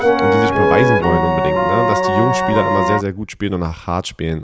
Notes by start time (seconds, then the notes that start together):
0.00 A#3 C#4 A#4 F#5
0.51 G#3 B4 G#5
1.01 F#3 F#4 C#5 A#5
1.55 F4
2.02 F#4
2.54 F4